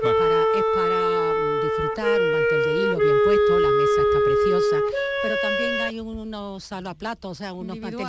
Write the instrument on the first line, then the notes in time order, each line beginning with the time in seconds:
clarinet
0.00 A4
2.01 A#4
2.96 G#4
4.92 C#5